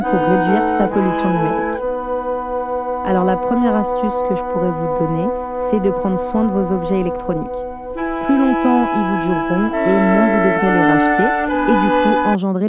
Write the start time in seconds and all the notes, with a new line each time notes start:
0.00 B3 D#4 B4 F#5
0.45 A3
0.88 G#3 E4 G#5
1.33 A3
1.77 B3 D#4 F#5
7.94 E4 G#5
9.71 C#4 A4 E5
10.57 D4 F#5
11.48 B3 B4 G#5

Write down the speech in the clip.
pour réduire sa pollution numérique. Alors la première astuce que je pourrais vous donner, c'est de prendre soin de vos objets électroniques. Plus longtemps ils vous dureront et moins vous devrez les racheter et du coup engendrer